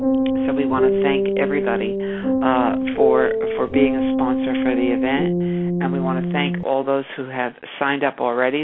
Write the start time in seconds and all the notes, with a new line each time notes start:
0.00 C4
0.76 G3
2.23 C4
2.95 A3
3.73 C4
5.16 F3